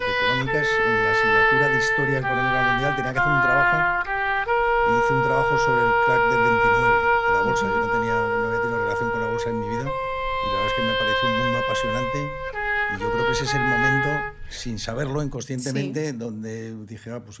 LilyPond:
\new Staff \with { instrumentName = "oboe" } { \time 4/4 \tempo 4 = 134 b'4 a'2.~ | a'4 g'2 f'4~ | f'4 g'4 ais'2~ | ais'1~ |
ais'1~ | ais'2 c''2~ | c''1 | gis'4 ais'4 gis'2 | }